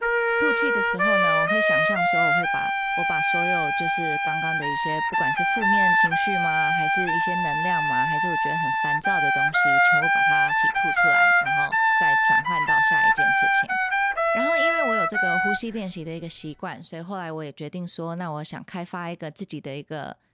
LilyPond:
\new Staff \with { instrumentName = "trumpet" } { \time 4/4 \tempo 4 = 123 ais'2 d''4 dis''4 | f''4 g''2.~ | g''4. ais''4 a''8 g''8 a''8~ | a''8 g''2 a''4.~ |
a''2~ a''8 g''4 f''8~ | f''8 g''4 a''8 g''8 f''4 g''8 | a''4. b''8 a''4 g''4 | fis''8 g''8 e''2 fis''4 | }